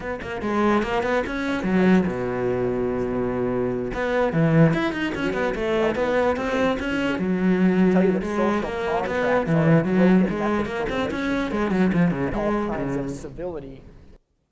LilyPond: \new Staff \with { instrumentName = "cello" } { \time 4/4 \tempo 4 = 146 b8 ais8 gis4 ais8 b8 cis'4 | fis4 b,2.~ | b,4. b4 e4 e'8 | dis'8 cis'8 b8 a4 b4 c'8~ |
c'8 cis'4 fis2~ fis8 | gis4 ais4 b4 e4 | fis4 gis4 ais8 c'8 cis'4 | gis8 fis8 f8 cis8 gis4 cis4 | }